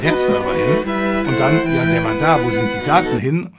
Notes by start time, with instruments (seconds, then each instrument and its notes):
0.00 cello B3, viola F#4, violin B4 D#5
0.44 viola D#4, violin F#4 B4
0.61 cello A3
0.84 cello G3, viola E4, violin B4 E5
1.24 cello A3, violin C5 F#5
1.63 cello E3, violin B4 G5
2.05 cello B3, violin F#5
2.79 cello B2, viola D#4
3.04 violin A4